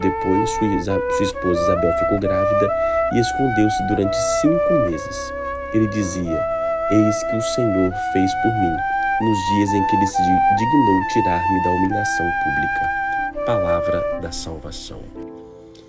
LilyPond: \new Staff \with { instrumentName = "flute" } { \time 4/4 \tempo 4 = 135 a'2 b'4 cis''8 d''8 | e''4 d''4 e''4 fis''4~ | fis''4 e''4 d''4 cis''4~ | cis''2 e''2~ |
e''4.~ e''16 fis''2 g''16~ | g''8. ais''4 a''4 g''4 ais''16~ | ais''8. a''2 g''4~ g''16~ | g''2 d''2 | }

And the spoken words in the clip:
depois, sua, esposa Isabel ficou grávida e escondeu-se durante cinco meses. Ele dizia: Eis que o Senhor fez por mim, nos dias em que ele se dignou tirar-me da humilhação pública. Palavra da salvação